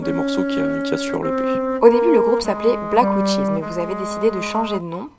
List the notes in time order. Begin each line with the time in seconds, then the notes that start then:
0.00 C#4
1.21 C4
1.81 A#3
2.43 G#3
3.00 G3
3.60 G#3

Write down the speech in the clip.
des morceaux qui a, qui a sur l'EP. Au début, le groupe s'appelait Black Witches, mais vous avez décidé de changer de nom.